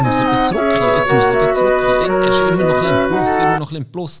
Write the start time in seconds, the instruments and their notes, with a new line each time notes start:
0.00 bassoon C4, clarinet D#4, oboe D#5, flute G#5
0.26 flute F#5
0.51 bassoon C#4, clarinet G#4, oboe C#5, flute E5
0.79 bassoon B3
1.05 bassoon A#3, clarinet F#4, flute F#5
1.33 flute E5
1.53 bassoon B3, oboe B4, flute D#5
2.04 bassoon F#3, oboe A#4, flute C#5
2.57 bassoon B3, oboe B4, flute D#5
2.82 bassoon C#4, flute E5
3.10 bassoon D#4, flute F#5
3.25 oboe A4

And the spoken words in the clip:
muss er dann zurück hier, jetzt muss er dann zurück hier. Er ist immer noch ein bisschen im Plus, immer noch ein bisschen im Plus.